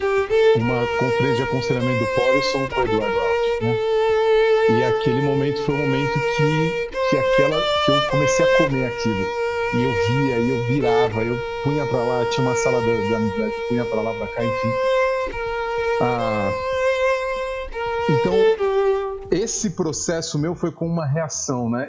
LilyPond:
\new Staff \with { instrumentName = "violin" } { \time 4/4 \tempo 4 = 100 g'8 a'8 ais'2 c''4~ | c''8 ais'16 a'16 ais'4 a'2~ | a'4. ais'2 c''8~ | c''8 d''4 c''4 ais'4.~ |
ais'2 a'8 ais'4.~ | ais'1 | c''4. ais'4. c''4~ | c''4. ais'4 a'8 g'4 | }